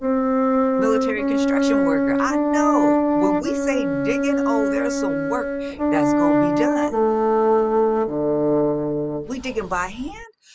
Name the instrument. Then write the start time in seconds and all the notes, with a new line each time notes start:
bassoon
0.00 C4
1.15 C#4
2.28 D4
3.42 C#4
5.78 D4
6.91 A3
8.07 D3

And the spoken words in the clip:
military construction worker. I know when we say digging, oh, there's some work that's going to be done. We digging by hand.